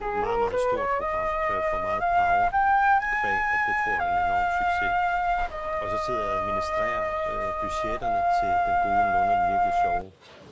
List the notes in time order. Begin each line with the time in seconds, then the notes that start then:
0.00 G#4
0.24 A#4
0.51 B4
0.76 C#5
1.00 D#5
2.00 F5
2.52 G5
2.99 G#5
3.99 F5
5.49 D#5
8.01 F5